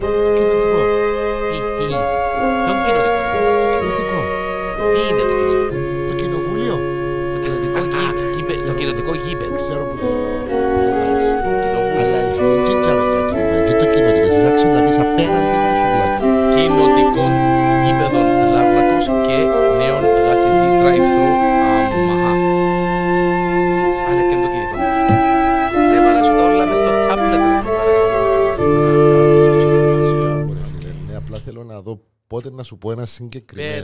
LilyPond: <<
  \new Staff \with { instrumentName = "flute" } { \time 4/4 \tempo 4 = 63 dis''2 f''2 | dis''2 cis''2~ | cis''2. fis''4~ | fis''4 d''4 e''4 fis''4 |
g''4 e''8 a''8 g''4 f''4 | e''4 f''4 g''4 a''4~ | a''2 g''4 f''4 | e''8 f''16 g''16 e''4 d''2 | }
  \new Staff \with { instrumentName = "viola" } { \time 4/4 c''2 cis''2~ | cis''4 c''4 gis'2~ | gis'2. fis'8 gis'8 | ais'4 b'4 a'2 |
b'4 g'4 c''4. b'8 | c''1~ | c''2 e''4. d''8~ | d''4 cis''4 a'2 | }
  \new Staff \with { instrumentName = "viola" } { \time 4/4 gis'2. ais'4~ | ais'4 gis'8 fis'8 f'2~ | f'2~ f'8 dis'8 cis'4 | fis'2 e'4 d'4~ |
d'4 c'8 d'8 e'4 f'4 | g'4 f'4. e'8 f'4~ | f'2 e'4 f'8 a'8 | ais'8 e'8 a'8 g'8 f'2 | }
  \new Staff \with { instrumentName = "tuba" } { \time 4/4 gis2 cis'8 c'8 ais8 gis8 | fis4 gis4 cis2~ | cis2 cis'8 b8 ais4 | fis4 b4 cis'4 d'4 |
g4 c'4 c4 d'4 | c'8 ais8 a8 f8 c'4 f4~ | f4 f'4 cis'4 d'4 | g4 a4 d2 | }
>>